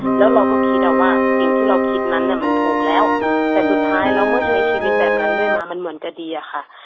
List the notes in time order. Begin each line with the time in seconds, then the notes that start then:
0.00 C4 G4 D#5
2.39 D4 F4 A#4 A#5
3.20 D#4 G5
3.60 D4
4.02 C4 G#4 G#5
4.40 A#3 A#4 G5
4.79 G#3 C5 G#5
5.18 D#5 G5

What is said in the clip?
แล้วเราก็คิดเอาว่าสิ่งที่เราคิดนั้นเนี่ยมันถูกแล้วแต่สุดท้ายแล้วเมื่อใช้ชีวิตแบบนั้นเรื่อยมา มันเหมือนจะดีอะค่ะ